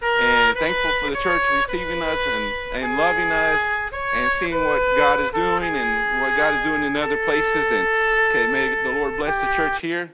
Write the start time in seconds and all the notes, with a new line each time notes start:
0.01 A#4
0.54 B4
1.13 C#5
1.67 B4
2.81 G#4
3.92 C#5
4.50 B4
5.32 A4
5.60 G#4
7.00 A4
9.25 G4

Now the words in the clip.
and thankful for the church receiving us and, and loving us and seeing what God is doing and what God is doing in other places. And okay, may the Lord bless the church here.